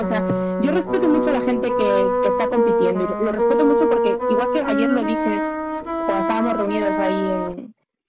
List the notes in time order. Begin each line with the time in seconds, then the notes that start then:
0.00 F#3
0.84 B2
1.66 B3
2.53 A#3
2.93 G#3
3.36 A#3
4.18 B3
4.61 C#4
5.00 D#4
5.85 E4
6.66 D#4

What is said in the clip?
O sea, yo respeto mucho a la gente que, que está compitiendo y lo respeto mucho porque, igual que ayer lo dije cuando estábamos reunidos ahí en,